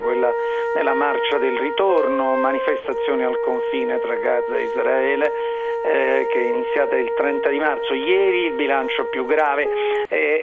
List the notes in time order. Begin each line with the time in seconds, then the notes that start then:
0.00 A#4
1.87 C5
2.84 A#4
9.62 G#4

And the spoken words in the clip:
quella nella marcia del ritorno, manifestazioni al confine tra Gaza e Israele. Eh, che è iniziata il 30 di marzo. Ieri il bilancio più grave eh,